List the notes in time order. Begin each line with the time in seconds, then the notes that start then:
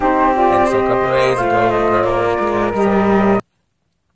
0.00 C4 D#4 G4 C5
0.34 F4 D5
0.66 G4 C5 D#5
1.04 A#3
1.35 A3 F4 F5
1.70 D#5
2.03 A#3 A#4 D5
2.39 G#3
2.73 G3 G4 D#5